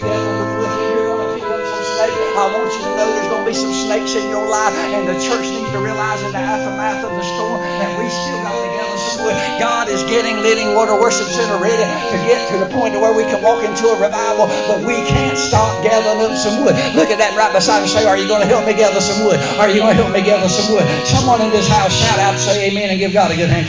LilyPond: <<
  \new Staff \with { instrumentName = "trumpet" } { \time 4/4 \tempo 4 = 85 a'2 b'4 c''4 | d''4 e''2. | c''4 g''4 a''2 | ais''4 g''4 e''4 f''4 |
gis''4 g''4 gis''4 g''4 | gis''4 f''4 ais''4 gis''4~ | gis''4 fis''4 f''2 | fis''4 dis''4 cis''4 b'4 | }
  \new Staff \with { instrumentName = "horn" } { \time 4/4 e'2 b'4. a'8 | g'1~ | g'4 c''2. | d''2 c''2~ |
c''4 cis''4 c''4 ais'4 | c''4 gis'4 cis''4 dis''4 | cis''8 b'4. cis''2~ | cis''4 b'4 ais'4 fis'4 | }
  \new Staff \with { instrumentName = "trombone" } { \time 4/4 c'2 e'2 | d'4 c'2.~ | c'4 e'4 f'2~ | f'4 d'4 g'4 c'4 |
f'2 dis'4 cis'4 | dis'4 cis'4 fis'2 | f'4 fis'4 gis'2 | fis'2 e'4 dis'4 | }
  \new Staff \with { instrumentName = "tuba" } { \time 4/4 a,4 a4 gis4 a4 | b4 c'2. | c4 c'4 f2 | ais4 b4 c'4 gis8 g8 |
f4 ais4 c'4 ais4 | gis4 cis'8 c'8 ais4 c'4 | cis'4 d'4 cis'2 | ais4 b4 fis4 b,4 | }
>>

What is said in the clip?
gathering the wood, you're going to pick up some snakes. I want you to know there's going to be some snakes in your life, and the church needs to realize in the aftermath of the storm that we still got to gather some wood. God is getting Living Water Worship Center ready to get to the point to where we can walk into a revival, but we can't stop gathering up some wood. Look at that right beside and say, Are you going to help me gather some wood? Are you going to help me gather some wood? Someone in this house shout out, and say amen, and give God a good hand